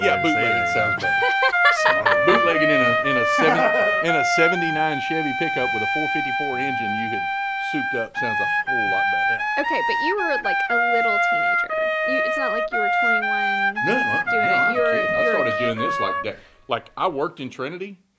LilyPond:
\new Staff \with { instrumentName = "trumpet" } { \time 4/4 \tempo 4 = 118 f''2 g''4 f''8 dis''8 | d''4 dis''4 d''4 dis''4 | f''4 g''2.~ | g''1 |
gis''4 g''4. gis''8 ais''4 | gis''8 g''8 f''2 dis''4~ | dis''4 f''4 g''4 gis''4 | f''4 dis''2 cis''4 | }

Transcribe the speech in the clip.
yeah, way to say bootlegging sounds better. Smuggling. bootlegging in a in a seven in a seventy nine Chevy pickup with a four fifty four engine you had souped up sounds a whole lot better. Yeah. Okay, but you were like a little teenager. You it's not like you were 21 No, no, doing no, I it. was You a were kid. I you were a started doing this like that. Like I worked in Trinity,